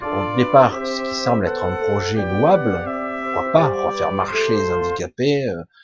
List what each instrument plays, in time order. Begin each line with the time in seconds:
0.00 tuba D4, trombone F4, horn A4, trumpet D5
0.33 horn B4
0.71 tuba C4, trombone G4, horn C5, trumpet E5
1.43 tuba B3, trombone A4, trumpet F#5
1.78 tuba A3
2.14 tuba B3, trombone G4, horn D5, trumpet G5
2.52 trumpet F#5
2.83 tuba C4, trumpet E5
3.22 horn C5
3.57 tuba G3, trumpet D5
3.92 horn B4
4.27 tuba A3, horn A4, trumpet C5
4.65 trombone F4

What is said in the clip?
Au départ, ce qui semble être un projet louable, pourquoi pas refaire marcher les handicapés, euh,